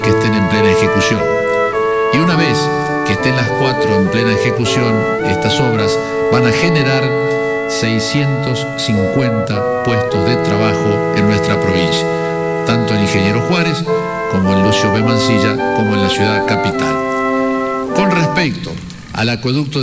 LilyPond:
<<
  \new Staff \with { instrumentName = "trumpet" } { \time 4/4 \tempo 4 = 104 cis''4. d''8 e''4 cis''4 | d''1 | e''4 fis''4 e''2~ | e''1~ |
e''8 dis''4 e''2~ e''8~ | e''1 | c''4 d''4 e''4 g''4~ | g''8 f''8 e''2 d''4 | }
  \new Staff \with { instrumentName = "horn" } { \time 4/4 a'2 b'4 a'4~ | a'2 g'8 a'8 b'4 | a'1~ | a'2.~ a'8 cis''8~ |
cis''8 b'2.~ b'8~ | b'1 | a'4 g'2.~ | g'1 | }
  \new Staff \with { instrumentName = "trombone" } { \time 4/4 e'1 | fis'4. e'8 d'4 g'4 | cis'4 d'4 cis'2~ | cis'1~ |
cis'8 fis'4 gis'2~ gis'8~ | gis'1 | e'4 d'4 c'4 d'8 c'8 | d'4 c'2 d'4 | }
  \new Staff \with { instrumentName = "tuba" } { \time 4/4 a,4 a4 gis4 a4 | d4 d'8 c'8 b8 a8 g8 a8 | g8 fis8 e8 d8 a2~ | a2.~ a8 ais8~ |
ais8 b4 e2~ e8~ | e1 | a4 b4 c'4 b4~ | b4 c'2 b4 | }
>>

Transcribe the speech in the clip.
que estén en plena ejecución. Y una vez que estén las cuatro en plena ejecución, estas obras van a generar 650 puestos de trabajo en nuestra provincia, tanto en Ingeniero Juárez como en Lucio B. Mancilla, como en la ciudad capital. Con respecto al acueducto